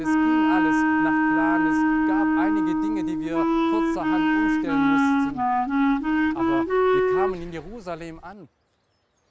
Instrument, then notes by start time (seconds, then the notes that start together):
clarinet
0.00 D#4
3.31 E4
3.99 D#4
4.64 C#4
5.34 B3
5.66 C#4
6.00 D#4
6.35 E4
6.66 F#4